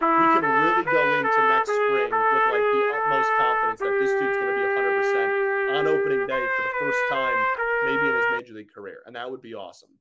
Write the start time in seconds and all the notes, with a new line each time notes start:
0.01 E4
0.42 A4
0.86 B4
1.23 A4
1.67 G#4
2.11 A4
2.52 G#4
2.92 A4
3.80 G4
6.31 C5
6.72 B4
7.14 C5
7.58 A#4